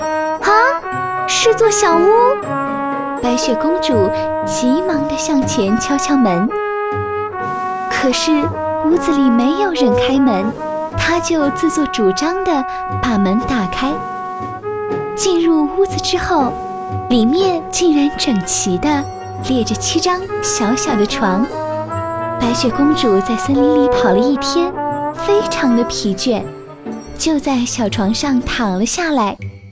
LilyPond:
\new Staff \with { instrumentName = "trombone" } { \time 4/4 \tempo 4 = 74 dis'8 e'8 fis'4 gis'4 cis'4 | dis'2. fis'4 | gis'4 fis'4 e'8 dis'8 cis'4 | b8 cis'8 dis'8 e'8 fis'2~ |
fis'2 gis'4 fis'4~ | fis'1~ | fis'4 gis'4 cis'8 dis'8 e'4 | fis'4 b4 cis'8 d'8 e'4 | }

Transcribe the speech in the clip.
：“啊，是座小屋！”白雪公主急忙地向前敲敲门，可是屋子里没有人开门，她就自作主张地把门打开。进入屋子之后。里面竟然整齐地列着七张小小的床。白雪公主在森林里跑了一天，非常的疲倦，就在小床上躺了下来，